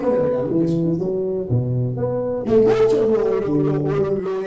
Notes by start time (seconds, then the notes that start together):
0.01 B3
0.50 E3
0.98 F#3
1.49 B2
1.96 B3
2.48 A3
3.45 D3
3.96 G3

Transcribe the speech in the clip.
y le regaló un escudo. Y muchos lo,